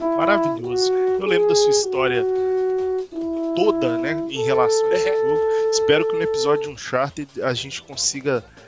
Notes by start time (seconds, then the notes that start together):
0.00 E4
0.63 F#4
1.22 G#4
1.82 F#4
3.12 E4
4.35 A4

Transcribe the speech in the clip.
Maravilhoso. Eu lembro da sua história toda, né, em relação a esse é. jogo. Espero que no episódio de Uncharted a gente consiga